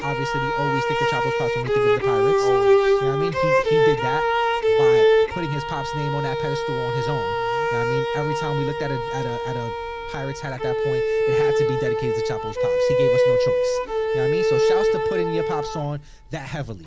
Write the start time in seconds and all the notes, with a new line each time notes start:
0.00 A#4
1.66 G#4
2.00 G4
3.32 C5
3.64 A4
3.97 A#4
4.62 A4
5.30 A#4
10.58 A4
12.55 B4
13.86 A4